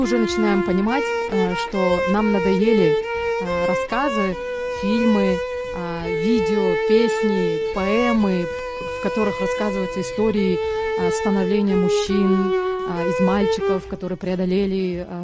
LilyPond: \new Staff \with { instrumentName = "violin" } { \time 4/4 \tempo 4 = 139 f'2 ais'4 a'8 ais'8 | c''4 ais'4 a'4 ais'4 | c''4 cis''4 b'2~ | b'2 a'2~ |
a'2 cis''4 b'4~ | b'1 | a'2. gis'4 | fis'2 b'4 a'8 g'8 | }